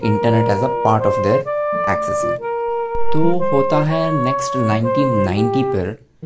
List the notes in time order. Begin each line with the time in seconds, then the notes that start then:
0.00 A#4
0.97 C5
1.43 D5
2.38 A#4
3.38 C5
3.87 C#5
4.81 C5
5.30 G4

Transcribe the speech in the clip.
internet as a part of their accessing तो होता है नेक्स्ट 1990 पर,